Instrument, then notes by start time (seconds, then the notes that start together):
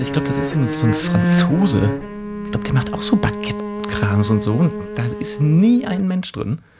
cello
0.00 C#3
0.54 D#3
1.02 F3
1.50 C#3
2.00 G#3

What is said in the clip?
Ich glaube, das ist so ein, so ein Franzose. Ich glaube, der macht auch so Baguette-Krams und so. Und da ist nie ein Mensch drin.